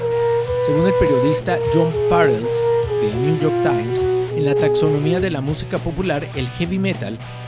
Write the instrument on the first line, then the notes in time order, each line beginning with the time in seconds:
horn
0.00 A#4
0.46 B4
1.47 A#4
1.91 G#4
2.41 A#4
2.87 G#4
3.13 F#4
3.37 F4
3.84 F#4
4.27 G#4
5.02 F#4